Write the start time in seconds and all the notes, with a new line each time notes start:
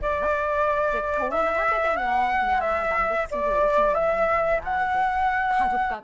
0.01 D5
1.30 E5
1.97 F#5
2.60 E5
3.31 D5
3.94 E5
4.63 F#5